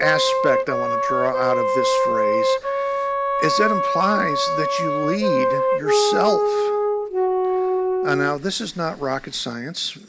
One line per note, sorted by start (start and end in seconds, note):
0.00 0.65 C5
0.65 1.29 C#5
1.31 2.60 C5
2.61 5.19 C#5
5.19 5.80 C5
5.80 7.08 G#4
7.08 8.37 F#4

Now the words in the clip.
aspect I want to draw out of this phrase is that implies that you lead yourself. Uh, now, this is not rocket science.